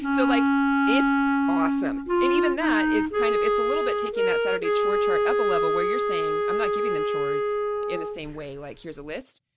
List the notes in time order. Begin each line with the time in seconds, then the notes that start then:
0.00 C#4
2.06 F4
2.56 D#4
3.10 G#4
4.12 A#4
4.61 G#4